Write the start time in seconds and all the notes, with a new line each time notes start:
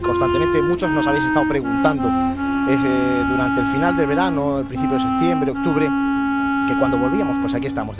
0.00 F4
0.78 D#4
1.59 C#4
1.94 C4
2.33 C#4
4.72 C4
5.50 C#4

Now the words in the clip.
constantemente. Muchos nos habéis estado preguntando eh, durante el final del verano, el principio de septiembre, octubre, que cuando volvíamos, pues aquí estamos